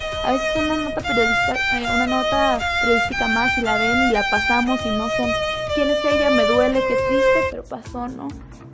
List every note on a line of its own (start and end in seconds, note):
0.00 1.02 D#5
1.03 1.54 F5
1.54 1.79 G5
1.83 2.06 F5
2.06 2.58 D#5
2.59 3.11 F5
3.11 3.63 G5
3.65 4.14 F5
4.14 4.65 G5
4.66 5.68 D#5
5.68 6.72 D5
6.74 7.51 C5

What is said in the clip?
A veces una nota periodista, eh, una nota periodística más y la ven y la pasamos y no son quién es ella, me duele, qué triste, pero pasó, ¿no?